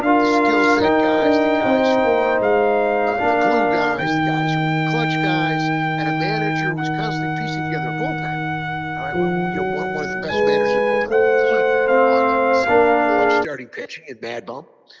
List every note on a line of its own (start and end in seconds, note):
0.00 0.79 D4
0.00 0.80 F4
0.00 1.62 A#4
0.00 0.81 F5
0.79 1.19 D#4
0.79 3.17 D#4
0.79 2.41 G5
1.21 1.61 D4
1.62 2.04 C4
1.62 3.19 C5
2.04 2.39 A#3
2.39 3.18 G#3
2.39 3.98 F5
3.18 3.98 A#3
3.18 3.97 D4
3.18 10.29 A#4
3.97 9.12 D#3
3.97 11.86 D#4
3.97 6.74 G5
6.76 10.27 F#5
9.12 9.52 F3
9.53 10.30 F#3
10.27 11.07 G#3
10.27 11.08 B4
10.27 11.06 G#5
11.07 12.65 A3
11.07 12.67 C5
11.07 11.87 F#5
11.87 12.66 C4
11.87 13.45 F5
12.67 13.45 A#3
12.67 13.45 D4
12.67 13.06 A#4
13.06 13.45 G#4